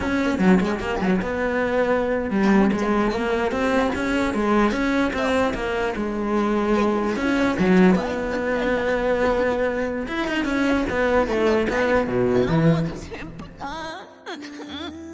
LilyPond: \new Staff \with { instrumentName = "cello" } { \time 4/4 \tempo 4 = 149 cis'4 fis8 gis8 ais8 fis8 b4~ | b4.~ b16 g4 gis4 ais16~ | ais8. c'4 cis'4 gis4 cis'16~ | cis'8. c'4 ais4 gis4~ gis16~ |
gis4.~ gis16 cis'4 fis4 b16~ | b1~ | b4 e'8 dis'8 cis'4 b4 | a4 b4 b,4 e4 | }